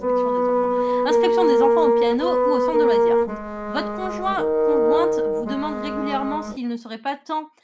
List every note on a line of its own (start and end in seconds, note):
0.00 1.08 B3
1.08 2.17 A#3
2.18 2.72 B3
2.72 3.26 A#3
3.26 4.35 G#3
4.36 5.44 D#3
5.44 6.53 G#3